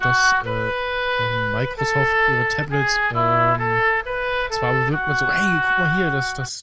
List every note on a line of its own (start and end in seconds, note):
0.00 0.44 F#4
0.45 1.77 B4
1.77 2.66 A4
2.70 3.14 G#4
3.14 3.58 E4
3.58 4.03 A4
4.05 4.49 B4
4.49 4.91 A4
4.91 6.48 F#4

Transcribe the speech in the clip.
dass äh, ähm, Microsoft ihre Tablets ähm, zwar bewirbt mit so, hey, guck mal hier, das, das,